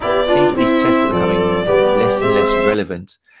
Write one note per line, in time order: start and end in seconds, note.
0.00 0.52 B3
0.00 0.27 E4
0.00 0.27 G4
0.00 0.56 D5
0.27 0.55 D4
0.27 0.54 F4
0.52 1.07 C4
0.52 1.65 C4
0.52 1.10 E4
0.52 1.12 E5
1.10 1.67 F3
1.10 1.65 A4
1.10 2.20 D5
1.65 2.20 G3
1.65 2.21 B3
1.65 2.47 G4
2.20 2.74 G#3
2.20 2.74 C4
2.20 2.74 E5
2.47 2.74 C5